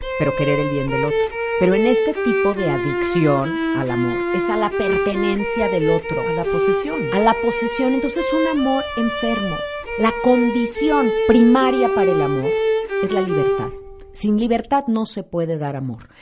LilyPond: \new Staff \with { instrumentName = "violin" } { \time 4/4 \tempo 4 = 140 c''2 ais'8 a'8 ais'4 | a'4 g'4 f'2 | e'4 f'2 g'4 | f'8 ais'4 a'8 ais'4 g'4 |
ais'2. c''4 | d''2. ais'4~ | ais'4 a'2 g'4~ | g'4 a'4 g'8 fis'8 g'4 | }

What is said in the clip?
pero querer el bien del otro. Pero en este tipo de adicción al amor, es a la pertenencia del otro. A la posesión. A la posesión. Entonces, un amor enfermo. La condición primaria para el amor es la libertad. Sin libertad no se puede dar amor.